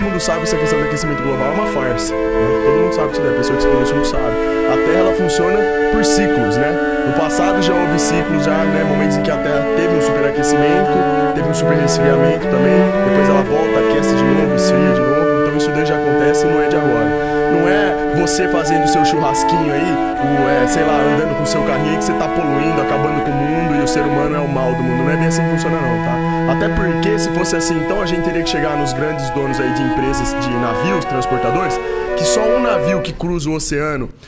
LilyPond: <<
  \new Staff \with { instrumentName = "flute" } { \time 4/4 \tempo 4 = 58 e''2 c''4 b'4 | e''4 fis''2. | e''2 fis''4 e''4 | d''4 cis''4 d''4 fis''4~ |
fis''2 g''8 a''8 fis''4~ | fis''8 e''8 fis''2~ fis''8 gis''8~ | gis''2.~ gis''8 fis''8 | gis''2 fis''8. a'16 d''4 | }
  \new Staff \with { instrumentName = "viola" } { \time 4/4 c''4 b'4 a'4 gis'4 | a'2. b'4~ | b'4 a'2 gis'4 | a'8 b'8 a'2.~ |
a'2.~ a'8 b'8~ | b'4. cis''4 b'4.~ | b'1~ | b'4 cis''2 b'4 | }
  \new Staff \with { instrumentName = "cello" } { \time 4/4 a'4 e'2 d'4 | e'4 d'2.~ | d'4 cis'4 d'8 cis'8 b4 | fis'4 e'4 d'2~ |
d'2~ d'8 e'4 d'8~ | d'8 e'2 dis'4 e'8~ | e'1~ | e'2 fis'2 | }
  \new Staff \with { instrumentName = "cello" } { \time 4/4 a4 gis4 a4 b4 | cis'4 d'4. cis'8 b8 a8 | g4 a4 d4 e4 | fis8 g8 a8 g8 fis8 d4.~ |
d4. d'4 cis'4 b8 | a8 gis4 a4 b4 e8~ | e2~ e8 e'4.~ | e'8 dis'8 cis'8 b8 ais4 b4 | }
>>